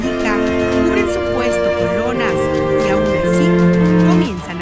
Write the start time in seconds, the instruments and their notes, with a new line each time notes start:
0.00 cello A3, viola C4, violin F4 D#5
1.06 cello A#3, viola A#3, violin D5
2.12 cello D#3, violin G4 C5
3.21 cello F3, viola A3, violin F4
3.79 violin D#4